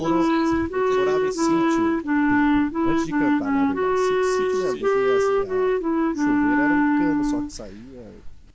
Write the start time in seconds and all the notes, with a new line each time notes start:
0.00 E4
0.69 F#4
1.33 E4
2.03 D4
2.71 E4
3.08 D4
3.40 C#4
3.73 F#4
4.81 G4
5.45 F#4
5.80 E4
6.14 D4